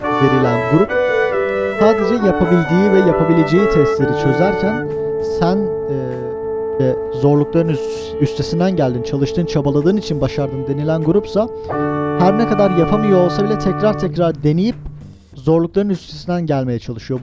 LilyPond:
<<
  \new Staff \with { instrumentName = "trumpet" } { \time 4/4 \tempo 4 = 136 d''4 e''4 fis''4 e''4~ | e''4 fis''2 e''4~ | e''4 fis''2 e''4~ | e''1~ |
e''1~ | e''1~ | e''2~ e''8 d''4.~ | d''1 | }
  \new Staff \with { instrumentName = "horn" } { \time 4/4 a'2 d''2 | cis''8 b'8 a'4 b'2 | a'1~ | a'1~ |
a'1~ | a'1~ | a'1~ | a'1 | }
  \new Staff \with { instrumentName = "trombone" } { \time 4/4 fis'4 e'4 b'2 | a'8 g'8 fis'8 e'8 d'2 | cis'4 d'2 cis'4~ | cis'1~ |
cis'1~ | cis'1~ | cis'2~ cis'8 fis'4.~ | fis'1 | }
  \new Staff \with { instrumentName = "tuba" } { \time 4/4 d'4 cis'4 b8 a8 g4 | a4 d'8 cis'8 b8 a8 g4 | a4 d8 e8 fis8 d8 a4~ | a1~ |
a1~ | a1~ | a2~ a8 d4.~ | d1 | }
>>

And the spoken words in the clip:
verilen grup sadece yapabildiği ve yapabileceği testleri çözerken sen e, zorlukların üst- üstesinden geldin, çalıştın, çabaladığın için başardın denilen grupsa her ne kadar yapamıyor olsa bile tekrar tekrar deneyip zorlukların üstesinden gelmeye çalışıyor.